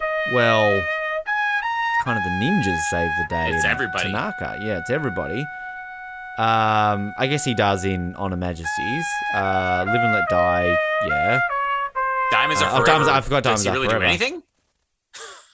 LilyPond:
\new Staff \with { instrumentName = "trumpet" } { \time 4/4 \tempo 4 = 146 dis''2. gis''4 | ais''4 gis''2. | ais''8 gis''8 fis''2.~ | fis''1~ |
fis''1~ | fis''4 gis''2 fis''4 | f''4 dis''2 f''4 | cis''4 c''2 ais'4 | }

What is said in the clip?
Well, kind of the ninjas save the day. It's everybody. Tanaka, yeah, it's everybody. Um, I guess he does in Honor Majesties. Uh, Live and Let Die, yeah. Diamonds Uh, are oh, forever. Diamonds- I forgot Does Diamonds he Are really Forever. do anything?